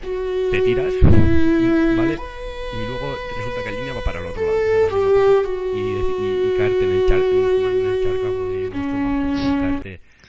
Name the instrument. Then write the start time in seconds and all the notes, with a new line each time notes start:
viola
0.03 F#4
1.11 E4
2.17 B4
4.36 A4
4.90 G4
5.44 F#4
8.72 C#4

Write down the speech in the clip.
Te tiras, ¿vale? Y luego resulta que el línea va para el otro lado, que eso también me ha pasado. Y, y, y caerte en el char, encima en el charcazo de nuestro campo, y caerte,